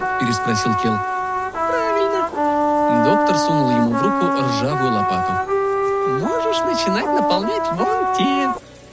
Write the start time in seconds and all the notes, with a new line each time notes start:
0.00 F#4
1.53 E4
2.35 D4
3.90 C#4
4.69 F#4
5.47 G4
6.22 E4
7.04 D4
7.41 E4
7.77 F#4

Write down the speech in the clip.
переспросил Кел. Доктор сунул ему в руку ржавую лопату. «Можешь начинать наполнять вон те».